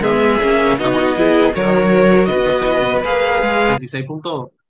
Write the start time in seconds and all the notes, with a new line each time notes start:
0.00 G#3 B3 G#4 E5
0.42 A#3 C#4
0.77 B3 D#4 F#4 D#5
1.16 E4 G#4
1.52 F#3 F#4 A#4 C#5
2.25 B3 B4 D#5
3.04 A#3 G#4 F5
3.42 G#3